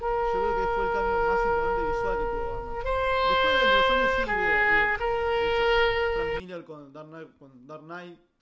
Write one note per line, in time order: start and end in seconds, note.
0.00 2.84 A#4
2.84 4.26 C5
4.26 4.98 G#4
4.99 6.40 A#4